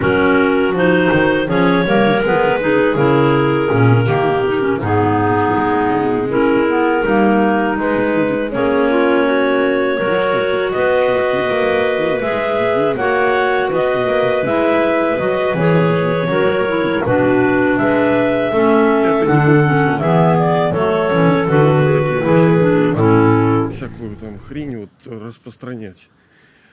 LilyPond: <<
  \new Staff \with { instrumentName = "clarinet" } { \time 4/4 \tempo 4 = 81 ais'4 c''4 cis''4 b'4 | ais'2~ ais'8 gis'4.~ | gis'8 ais'2 b'4 cis''8~ | cis''2~ cis''8 dis''4.~ |
dis''8 e''4 fis''4 dis''4 e''8~ | e''8 dis''8 cis''2 b'4 | e''2 fis''4 e''8 d''8 | cis''4 b'2 a'4 | }
  \new Staff \with { instrumentName = "clarinet" } { \time 4/4 fis'2 gis'8 ais'4 gis'8~ | gis'4. g'4 dis'4.~ | dis'8 e'4 dis'2 gis'8 | f'8 fis'4 ais'4 b'4.~ |
b'4. cis''4 b'4.~ | b'2 ais'4 fis'4 | b'4 a'2 gis'4 | a'4. gis'16 fis'16 gis'4 e'4 | }
  \new Staff \with { instrumentName = "clarinet" } { \time 4/4 cis'4 dis'4 cis'8 ais8 b8 dis'8 | e'4 cis'8 ais8 dis'16 cis'16 b4.~ | b8 cis'8 b8 ais4 gis4 cis'8~ | cis'4. fis'2~ fis'8~ |
fis'8 gis'4 fis'2 e'8~ | e'8 fis'8 gis'4 fis'8 e'8 d'4~ | d'4 cis'4 d'8 cis'8 b4 | a8 cis'8 fis'4 e'8 d'8 cis'4 | }
  \new Staff \with { instrumentName = "double bass" } { \time 4/4 fis4 f8 dis8 f8 g8 gis4 | cis4 ais,8 dis4 gis,4 gis8~ | gis4. g4 gis4 ais8~ | ais4. fis4 b4 ais8~ |
ais8 gis4 ais4 b8 ais8 gis8~ | gis8 fis8 e4 fis4 b,4 | gis4 a4 d4 e4 | fis8 e8 d4 e4 a,4 | }
>>